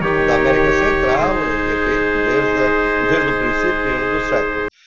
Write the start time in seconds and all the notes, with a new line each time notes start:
0.00 D#3 D#4 G4 C#5
1.17 G#3 G#4 C5